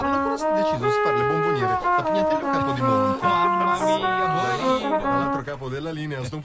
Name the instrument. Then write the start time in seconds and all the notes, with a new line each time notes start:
trombone
0.00 C#4
0.39 D#4
0.82 G#4
1.60 F#4
1.83 F4
2.03 D#4
2.41 C#4
2.78 C4
3.21 F4
3.79 D#4
4.01 F#4
4.60 C4
4.82 C#4
4.90 D#4
5.02 C#4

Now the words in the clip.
erano ancora deciso se fare le bomboniere da Pignatelli o Capodimonte. Mamma mia, poverino. dall'altro capo della linea Snoop